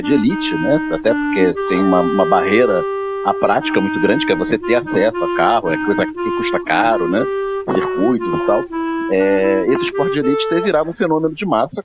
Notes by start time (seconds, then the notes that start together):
0.00 D4
0.26 D#4
1.04 D4
1.53 G4
3.57 D#4
4.59 F4
4.83 D#4
5.11 F4
5.60 D#4
6.14 F4
6.64 D#4
6.89 F4
7.15 G4
7.65 F#4
8.17 F4
8.68 E4
9.15 D4
9.40 E4
9.65 F4
9.91 G4
10.19 A4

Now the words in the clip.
de elite, né? Até porque tem uma, uma barreira à prática muito grande, que é você ter acesso a carro, é coisa que custa caro, né? Circuitos e tal. É, esse esporte de elite ter virado um fenômeno de massa,